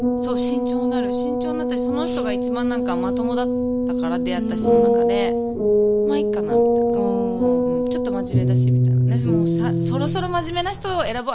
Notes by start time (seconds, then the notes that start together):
0.00 B3
4.63 A#3
5.58 G#3
6.48 A#3
7.38 B3
8.32 B2
9.25 E3